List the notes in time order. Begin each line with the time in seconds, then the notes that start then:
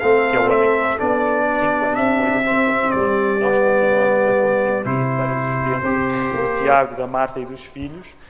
0.00 A3 C4 A4 F5
0.49 E5
0.98 B3 D4 D5
1.45 G4
1.95 C4 E5
2.44 C4
2.91 G3 D5
3.40 B3
4.84 C3 E4 C5
5.82 C4 G4
6.33 A#3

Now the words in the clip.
que é o ano em que nós estamos, cinco anos depois, assim continua. Nós continuamos a contribuir para o sustento do Tiago, da Marta e dos filhos.